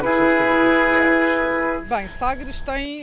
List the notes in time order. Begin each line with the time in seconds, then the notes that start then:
0.00 E4 G#4 B4